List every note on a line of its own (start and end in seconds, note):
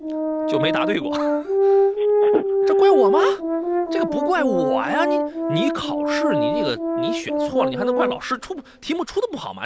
0.00 0.97 D#4
0.99 1.45 D4
1.45 1.93 G4
1.93 2.40 G#4
2.40 3.37 G4
3.39 3.62 E4
3.62 3.86 F4
3.86 4.08 E4
4.08 4.32 D4
4.36 4.83 C4
4.83 5.31 D4
5.31 5.79 E4
5.82 6.75 D4
6.75 7.23 E4
7.27 7.50 D4
7.50 7.71 C4
7.71 8.19 B3